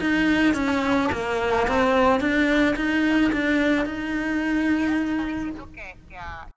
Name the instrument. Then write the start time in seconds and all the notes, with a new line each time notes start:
cello
0.00 D#4
0.54 C#4
1.12 A#3
1.67 C4
2.20 D4
2.76 D#4
3.32 D4
3.85 D#4